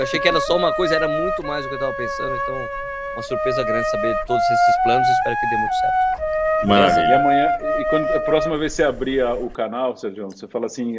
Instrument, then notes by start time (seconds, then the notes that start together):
flute
0.00 C#5
0.44 D#5
1.42 C#5
3.28 D#5
4.28 F5
4.75 F#5
5.21 G#5
5.68 F#5
6.18 D#5
6.66 F5
7.59 D#5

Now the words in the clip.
Eu achei que era só uma coisa, era muito mais do que eu estava pensando. Então, uma surpresa grande saber todos esses planos. Espero que dê muito certo. Maravilha. E amanhã, e quando a próxima vez você abrir o canal, Sérgio, você fala assim,